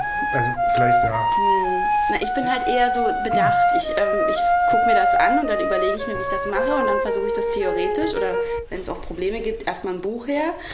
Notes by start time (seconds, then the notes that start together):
0.00 G#5
0.56 F5
1.11 A#5
1.63 G#5
2.20 F#5
3.28 F5
3.82 D#5
4.35 F5
5.42 D#5
5.98 C#5
6.54 C5
7.05 A#4
7.59 G#4
8.13 A#4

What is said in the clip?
Also vielleicht ja. na, ich bin halt eher so bedacht. Ich, ähm, ich gucke mir das an und dann überlege ich mir, wie ich das mache und dann versuche ich das theoretisch oder wenn es auch Probleme gibt, erstmal ein Buch her.